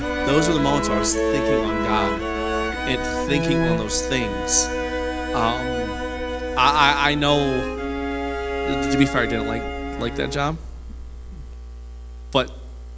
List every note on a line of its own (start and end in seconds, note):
0.00 0.28 B3
0.00 0.55 D4
0.00 1.10 B4
0.00 0.55 F#5
0.30 0.57 A3
0.56 1.09 G#3
0.56 2.74 E4
0.56 1.10 E5
1.09 1.62 A3
1.09 1.64 A4
1.09 1.65 C#5
1.62 2.17 G#3
1.62 2.19 B4
1.62 2.19 E5
2.18 2.72 A3
2.18 2.74 C#5
2.18 3.26 F#5
2.74 3.27 B3
2.74 3.29 D#4
2.74 6.97 B4
3.26 3.82 E3
3.26 3.82 E4
3.26 3.80 G#5
3.82 7.24 B3
3.82 7.77 D#4
3.82 7.23 F#5
6.97 7.24 A4
7.23 7.78 C4
7.23 10.53 G#4
7.23 7.76 G#5
7.76 10.49 C#4
7.76 9.92 C#4
7.76 10.49 F5
9.92 10.47 C#3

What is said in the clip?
Those were the moments where I was thinking on God and thinking on those things. Um, I, I, I know, to be fair, I didn't like, like that job. But,